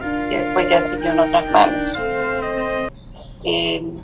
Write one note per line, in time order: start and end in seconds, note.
0.00 0.98 D4
0.00 0.98 F4
0.00 1.93 A#4
0.00 0.97 F5
0.98 1.47 D#4
0.98 1.95 D#4
0.98 1.94 G5
1.47 1.95 D4
1.93 2.89 A3
1.93 2.89 C4
1.93 2.89 C5
1.93 2.42 F5
2.42 2.89 D#5